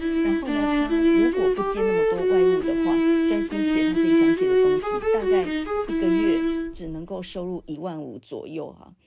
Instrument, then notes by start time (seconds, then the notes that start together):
viola
0.00 E4
0.47 D4
0.89 E4
1.32 F#4
1.56 G4
1.76 A4
2.17 F#4
2.62 E4
3.51 D#4
3.94 E4
4.36 F#4
4.82 G#4
5.02 A4
5.22 F#4
5.44 D#4
5.66 G#4
5.88 E4